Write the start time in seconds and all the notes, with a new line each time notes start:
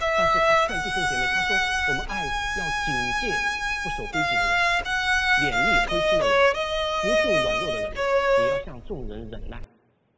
0.00 E5
0.68 F#5
2.08 G#5
4.12 F5
4.85 F#5
5.51 F5
5.88 D#5
6.21 C#5
6.54 D#5
7.95 C#5